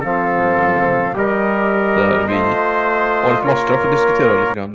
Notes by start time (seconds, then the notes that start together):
0.00 F3 C4 A4 F5
1.14 G3 G4 A#4 D#5
2.28 A3 F4 C5
3.42 A#3 A#4 C#5